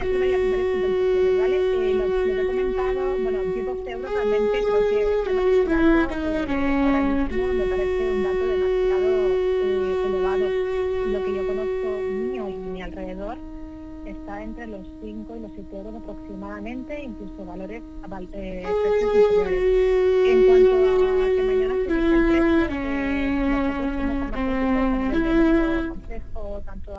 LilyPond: \new Staff \with { instrumentName = "viola" } { \time 4/4 \tempo 4 = 74 fis'1~ | fis'4 gis'4. fis'8 e'8 dis'8 | cis'4 fis'2.~ | fis'2.~ fis'8. dis'16~ |
dis'1~ | dis'2. gis'4 | fis'2. e'4 | cis'2 c'4 e'4 | }